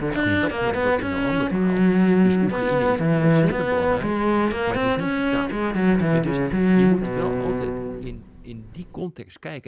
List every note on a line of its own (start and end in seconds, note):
0.00 0.12 D3
0.14 0.50 D4
0.50 0.74 A#3
0.74 0.99 B3
1.02 1.50 C#4
1.50 2.50 F#3
2.50 2.99 B3
2.99 3.49 E3
3.51 4.01 B3
4.01 4.51 G#3
4.51 4.74 A#3
4.74 4.99 C4
4.99 5.49 C#4
5.51 5.74 G#3
5.74 5.99 F#3
6.00 6.25 E3
6.25 6.50 C#3
6.52 7.01 F#3
7.01 8.01 B2